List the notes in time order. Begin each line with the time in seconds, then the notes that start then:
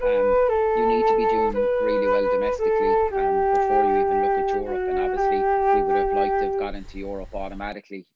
0.00 B4
0.48 A4
1.54 B4
2.58 A4
3.11 G4
4.64 F#4
5.16 G4